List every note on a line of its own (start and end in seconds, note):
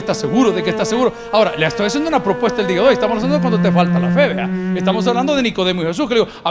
0.00 1.04 A3
1.04 2.11 A#3
2.12 3.19 B3
3.21 4.28 F3
4.29 5.36 F#3